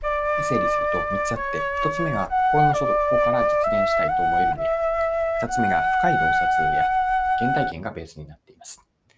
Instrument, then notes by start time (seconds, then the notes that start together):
flute
0.02 D5
1.35 C#5
2.28 F#5
2.73 D5
3.63 E5
4.08 F#5
4.56 E5
5.46 F#5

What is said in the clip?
整理すると3つあって、1つ目が心の底から実現したいと思える未来。2つ目が深い洞察や 原体験がベースになっています。